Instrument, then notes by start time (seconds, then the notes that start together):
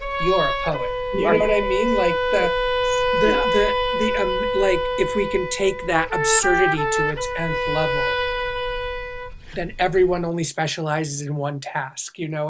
oboe
0.00 C#5
0.72 B4
6.10 A4
6.42 G4
6.76 A4
7.16 B4